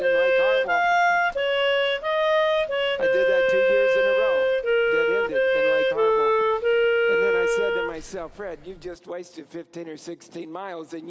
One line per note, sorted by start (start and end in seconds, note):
0.00 0.66 C5
0.67 1.32 F5
1.34 2.00 C#5
2.01 2.67 D#5
2.68 2.99 C#5
2.99 4.63 C5
4.63 5.29 A#4
5.31 5.95 C5
5.95 6.61 A4
6.61 7.93 A#4